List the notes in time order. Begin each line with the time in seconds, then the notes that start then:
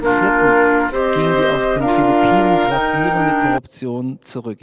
0.00 A#3 D4 F4 A#4
0.90 C4 G4 C5 D#5
1.79 D4 F4 A#4 F5
2.70 D#4 G5
3.14 D4